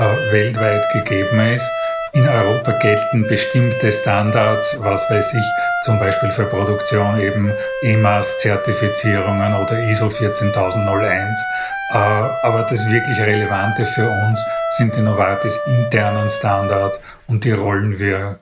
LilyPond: \new Staff \with { instrumentName = "clarinet" } { \time 4/4 \tempo 4 = 113 c''4 e''4 d''4 e''4 | d''4 e''4 c''2 | d''4 e''4 f''4 e''4 | d''2 c''2 |
d''4 e''2 d''4 | e''4 fis''4 g''4 e''4 | fis''4 g''4 fis''4 e''4 | d''2 cis''4 d''4 | }